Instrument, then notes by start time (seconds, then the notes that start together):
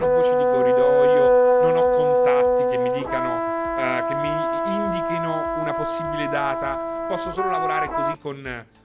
trombone
0.00 B3
3.07 E4
7.36 F#4
7.90 E4